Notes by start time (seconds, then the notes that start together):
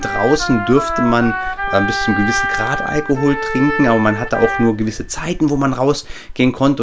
0.00 G4
0.38 F4
0.74 E4
1.18 F#4
1.56 G4
3.15 A4
4.31 G4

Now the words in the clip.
Draußen dürfte man äh, bis zum gewissen Grad Alkohol trinken, aber man hatte auch nur gewisse Zeiten, wo man rausgehen konnte.